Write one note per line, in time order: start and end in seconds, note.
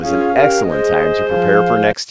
0.00 0.65 C#4
0.00 0.35 F4
0.00 0.33 G#4
0.00 0.63 F5
0.33 0.66 G4
0.33 0.65 A#4
0.63 1.29 G#3
0.63 1.93 G#4
0.63 1.93 C5
0.63 1.27 D#5
1.29 1.93 F3
1.29 1.93 F5